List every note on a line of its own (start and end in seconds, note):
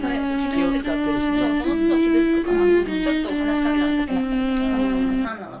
0.00 0.81 C#4
0.84 1.64 D4
1.64 2.45 E4
2.45 2.85 F4
2.86 3.26 D#4
3.29 4.07 D4
4.07 5.27 C4